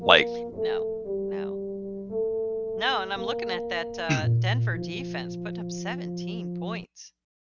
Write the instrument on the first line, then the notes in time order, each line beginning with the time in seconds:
tuba
0.00 A#3
0.56 A3
1.04 G3
2.09 A3
3.16 A#3
4.21 A#2
4.73 F3